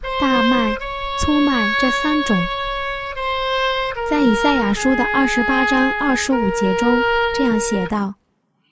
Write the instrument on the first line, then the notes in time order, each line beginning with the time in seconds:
oboe
0.03 C5
0.79 C#5
3.15 C5
3.95 A#4
4.75 G#4
6.31 A#4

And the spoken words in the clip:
大麦。粗麦这三种，在以赛亚书的二十八章二十五节中这样写道